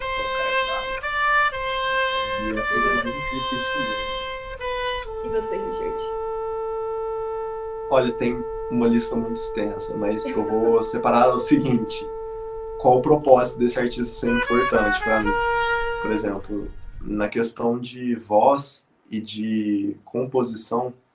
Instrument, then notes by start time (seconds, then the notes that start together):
oboe
0.00 C5
1.01 D5
1.52 C5
2.56 D5
3.04 C5
4.59 B4
5.05 A4
14.25 B4
14.46 C#5
14.74 F#4
15.00 G#4
15.24 A#4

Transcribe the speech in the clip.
Pô, o cara é bravo. Tipo, R&B é a coisa você? mais incrível que existe no mundo. E você, Richard? Olha, tem uma lista muito extensa, mas eu vou separar o seguinte: qual o propósito desse artista ser importante para mim? Por exemplo, na questão de voz e de composição,